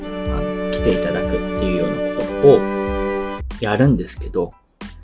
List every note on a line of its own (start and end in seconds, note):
0.00 2.29 F#3
0.00 3.40 D4
0.00 2.28 A4
0.00 2.27 D5
2.27 3.41 G3
2.27 3.41 G4
2.27 3.41 B4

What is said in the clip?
あの来ていただくっていうようなことをやるんですけど、